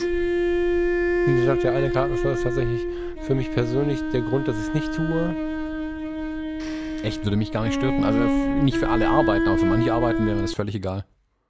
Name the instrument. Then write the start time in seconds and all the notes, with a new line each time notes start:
viola
0.00 F4
3.14 D#4
7.63 C#4
8.71 E4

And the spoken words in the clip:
Wie gesagt, der eine Kartenslot ist tatsächlich für mich persönlich der Grund, dass ich es nicht tue. Echt, würde mich gar nicht stören. Also nicht für alle Arbeiten, aber für manche Arbeiten wäre mir das völlig egal.